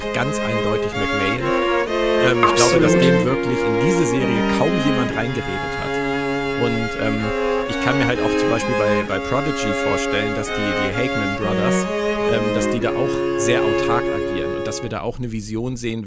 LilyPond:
<<
  \new Staff \with { instrumentName = "violin" } { \time 4/4 \tempo 4 = 129 dis''2 f''4 cis''4 | dis''4 cis''4 c''4 ais'4~ | ais'4 dis''2 f''4~ | f''1~ |
f''8 fis''4 gis''2 f''8~ | f''2~ f''8 fis''4 f''8~ | f''8 dis''2. cis''8~ | cis''1 | }
  \new Staff \with { instrumentName = "violin" } { \time 4/4 c''2 cis''4 f'4 | c''4 ais'4 a'4 f'4~ | f'4 ais'4 gis'2~ | gis'2.~ gis'8 cis''8~ |
cis''4. gis'4 c''4 cis''8~ | cis''2~ cis''8 dis''4 cis''8~ | cis''2~ cis''8 c''4 gis'8~ | gis'1 | }
  \new Staff \with { instrumentName = "viola" } { \time 4/4 gis'2. ais'4 | f'2~ f'8. dis'16 cis'4~ | cis'2 c'4 cis'4~ | cis'2.~ cis'8 gis'8~ |
gis'8 cis'4 dis'4 gis'4.~ | gis'1~ | gis'8 ais'4 gis'4. fis'8 f'8~ | f'1 | }
  \new Staff \with { instrumentName = "cello" } { \time 4/4 gis2 cis'4 c'8 ais8 | a4 ais4 f4 ais4~ | ais4 g4 gis4 cis4~ | cis2~ cis8 cis'4 c'8~ |
c'8 ais4 c'4 gis4 cis'8~ | cis'2~ cis'8 c'4 cis'8~ | cis'8 fis4 gis4 gis,4 cis8~ | cis1 | }
>>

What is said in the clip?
ich, ganz eindeutig McMahon. Ähm, ich glaube, dass dem wirklich in diese Serie kaum jemand reingeredet hat. Und ähm, ich kann mir halt auch zum Beispiel bei, bei Prodigy vorstellen, dass die, die Hageman Brothers, ähm, dass die da auch sehr autark agieren und dass wir da auch eine Vision sehen